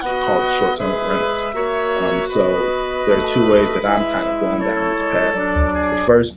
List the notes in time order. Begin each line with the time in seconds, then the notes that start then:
0.00 B3 F#4 D#5 F#5
0.77 G#3 G#4 B4 E5
1.53 A#3 F#4 C#5
2.28 B3 B4 D#5
3.06 A3
3.82 G#3 E4 E5
4.58 A3 A4 C#5
4.97 G#3
5.33 F#3 D4 D5
5.73 G#4